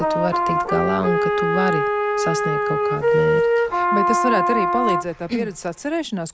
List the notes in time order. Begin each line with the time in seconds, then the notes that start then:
0.00 D#4
0.32 F4
0.68 G4
1.02 G#4
3.01 A#4
3.70 F4